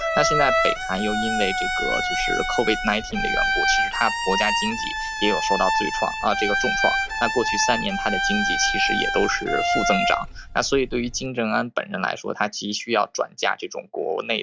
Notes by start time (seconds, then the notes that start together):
0.00 E5
0.75 F#5
3.14 G5
3.92 A#5
4.71 A5
6.29 G5
7.09 A5
7.88 G5
9.46 F5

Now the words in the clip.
那现在北韩又因为这个就是 COVID-19 的缘故，其实它国家经济也有受到最创啊这个重创。那过去三年它的经济其实也都是负增长。那所以对于金正恩本人来说，他急需要转嫁这种国内。